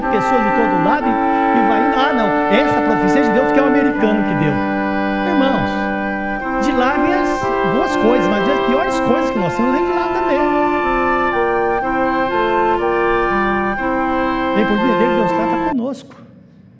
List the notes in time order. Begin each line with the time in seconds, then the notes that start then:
0.00 C4 G4 A5
0.49 D4
0.99 C#4 E4 A4 G5
1.96 D4 F#5
2.98 D3
3.93 G3 B4 G5
6.39 C4 E4 C5
6.89 D4 F4
7.39 E4 G4
7.87 D4 F4
8.33 E4 G4
8.84 C4 E4
9.33 F4 A5
9.85 E4
10.34 D4 D5
10.82 C4
11.31 A#3 G5
11.81 C4 E4 C5
12.27 A3 F4 A5
12.77 A#3 D5 G5
13.29 G3
13.76 C4 E4 C5
14.76 F3 F4 A5
15.25 E4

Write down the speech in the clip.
pessoas de todo lado, e, e vai indo. Ah, não, essa profecia de Deus que é o americano que deu. Irmãos, de lá vem as boas coisas, mas as piores coisas que nós temos vêm de lá também. É importante entender que Deus trata conosco.